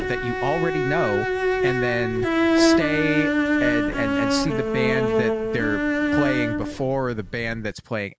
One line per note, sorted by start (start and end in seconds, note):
0.00 2.23 F#4
2.23 2.79 E4
2.79 3.91 D4
3.93 4.47 C#4
4.47 5.58 A3
5.58 6.70 D4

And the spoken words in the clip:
that you already know and then stay and, and, and see the band that they're playing before or the band that's playing